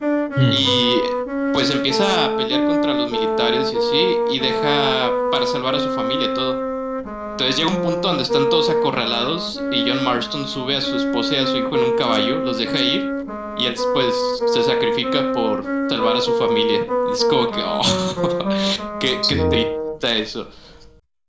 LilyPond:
\new Staff \with { instrumentName = "bassoon" } { \time 4/4 \tempo 4 = 96 d'8 cis'8 b4 cis'4 a4 | d'4 a4 ais4 a4 | b4 c'2~ c'16 gis8.~ | gis16 f4 ais4 gis4 cis'8.~ |
cis'16 gis4 cis'4 c'8 ais8 c'8.~ | c'16 cis'4 gis8. b4 ais4 | c'4 cis'8 b8 ais4 b8 ais8 | gis8 fis8 f8 g8 gis4 dis4 | }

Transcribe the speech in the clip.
Mm. y pues empieza a pelear contra los militares y así, y deja para salvar a su familia y todo. Entonces llega un punto donde están todos acorralados y John Marston sube a su esposa y a su hijo en un caballo, los deja ir y él pues se sacrifica por salvar a su familia. Es como que, oh, qué, qué Sí. triste eso.